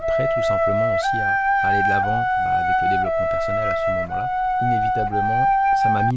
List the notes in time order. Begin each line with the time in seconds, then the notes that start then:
0.00 E5
1.01 G5
2.02 F#5
3.04 E5
4.08 F#5
5.10 G5